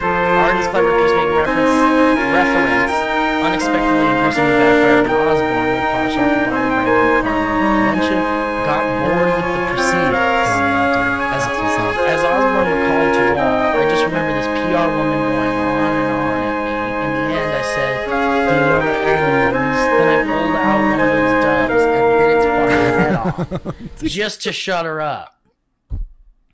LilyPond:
<<
  \new Staff \with { instrumentName = "trumpet" } { \time 4/4 \tempo 4 = 83 c''4 cis''4 gis''2 | g''4 f''2 g''4~ | g''4 gis''16 g''16 gis''8 ais''4 gis''4~ | gis''4. g''8 f''4. gis''8~ |
gis''2~ gis''8 g''4 gis''8~ | gis''1 | dis''4 f''4 g''4 gis''4 | ais''4 gis''4 f''2 | }
  \new Staff \with { instrumentName = "flute" } { \time 4/4 a'4 ais'4 c''4 ais'4~ | ais'4 c''4 ais'2~ | ais'4 c''4 cis''4 c''4~ | c''4 cis''2.~ |
cis''8 c''4 ais'4 dis''8 cis''8 c''8~ | c''1~ | c''4 cis''8 c''8 ais'4 c''4 | cis''4 c''4 ais'4. gis'8 | }
  \new Staff \with { instrumentName = "cello" } { \time 4/4 f'2 dis'4 f'4 | dis'2 d'4 dis'4~ | dis'1~ | dis'8 f'4. ais'8 gis'4.~ |
gis'4. f'4 dis'4.~ | dis'1 | gis'2 g'8 f'8 dis'4~ | dis'2. d'4 | }
  \new Staff \with { instrumentName = "bassoon" } { \time 4/4 f4 ais4 c'4 cis'4 | dis'4 gis4 ais4 dis4 | dis'8 d'8 c'8 ais8 gis8 g8 gis4~ | gis8 f4 c'4 cis'4. |
dis'8 f'8 c'8 cis'4 c'8 ais8 gis8~ | gis1~ | gis4 cis'4 dis'8 cis'8 c'8 ais8 | gis8 g8 gis4 ais2 | }
>>